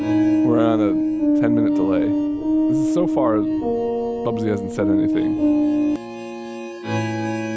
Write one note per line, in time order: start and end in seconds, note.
0.00 1.18 D#4
1.18 2.38 D4
2.40 3.60 D#4
3.61 4.76 A#3
4.76 5.36 D#4
5.38 5.96 D4